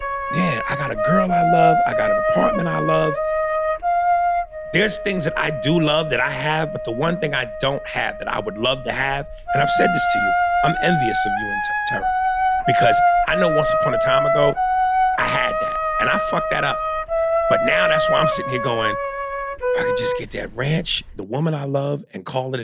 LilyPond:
\new Staff \with { instrumentName = "flute" } { \time 4/4 \tempo 4 = 95 cis''4. dis''8 f''4 dis''4 | cis''4 dis''4 f''4 dis''4~ | dis''1~ | dis''2. f''4~ |
f''4 fis''4 gis''4 fis''4 | f''4 dis''4 e''4 fis''4 | dis''2. e''4 | dis''4 cis''2 b'4 | }